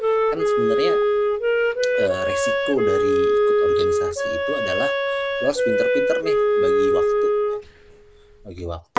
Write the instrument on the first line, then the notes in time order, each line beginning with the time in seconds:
clarinet
0.00 A4
0.36 G#4
1.39 A#4
1.75 B4
2.08 C#5
2.75 G#4
4.15 C#5
5.54 B4
6.23 G#4